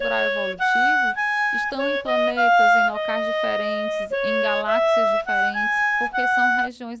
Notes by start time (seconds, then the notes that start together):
0.00 C#5
0.59 F#5
1.15 G#5
1.77 C#5
2.05 D#5
2.35 F5
2.92 D#5
4.10 C#5
4.66 E5
5.25 F#5
5.53 G#5
6.11 F#5